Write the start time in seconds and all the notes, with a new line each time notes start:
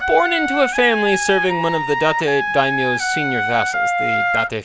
0.00 F#5
0.72 G#5
1.48 A#5
2.25 G#5
2.99 F#5
3.73 F5